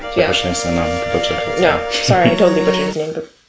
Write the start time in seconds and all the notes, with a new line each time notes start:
0.00 A#3 A#4 D5 F5
2.18 F#3 C#5 A#5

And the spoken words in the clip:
Ich habe Ja. wahrscheinlich seinen Namen gebutchert. jetzt. No, sorry, I totally butchered his name, but